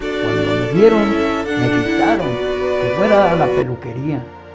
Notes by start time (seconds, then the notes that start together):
0.00 D4 F#4 A4 D5
0.71 C#4 E4 E5
1.45 D4 F#5
1.84 E4
2.19 B3 F#4 B4 D5
2.93 G4
3.31 F#4